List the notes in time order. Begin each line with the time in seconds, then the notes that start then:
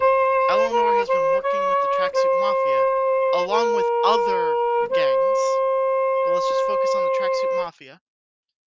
0.00 C5
0.70 A#4
1.07 C5
1.41 C#5
2.12 C5
3.49 A#4
4.89 C5